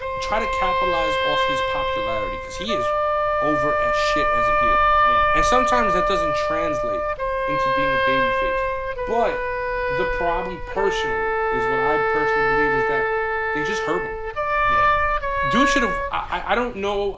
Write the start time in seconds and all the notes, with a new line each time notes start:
0.00 C5
2.67 D5
7.17 C5
8.96 B4
10.75 A4
14.35 D5
15.20 C#5